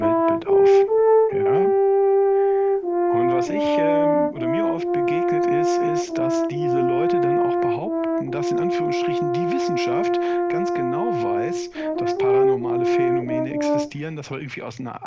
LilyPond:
\new Staff \with { instrumentName = "horn" } { \time 4/4 \tempo 4 = 138 e'4 g'4 a'4 g'4~ | g'2~ g'8 f'4. | d'2 e'4 f'4~ | f'2 e'4 f'4~ |
f'2 e'4 f'4~ | f'1~ | f'2. dis'8 f'8 | g'4 f'4. dis'8 d'4 | }